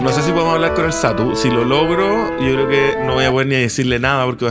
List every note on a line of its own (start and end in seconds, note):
0.00 0.41 A#3
0.00 0.44 C#4
0.00 0.42 C#5
0.00 0.20 F#5
0.20 0.41 E5
0.41 0.62 B3
0.41 0.86 F#4
0.41 1.26 B4
0.41 0.84 D5
0.64 0.85 A3
0.85 1.26 G#3
0.85 2.92 E4
0.85 1.06 E5
1.06 1.25 D5
1.25 1.68 A3
1.25 1.68 A4
1.25 1.67 C#5
1.67 2.54 E3
1.67 2.52 G#4
1.67 2.51 B4
2.52 3.32 A3
2.52 3.32 A4
2.52 2.92 C5
2.92 3.32 C4
2.92 3.13 E5
3.14 3.32 F5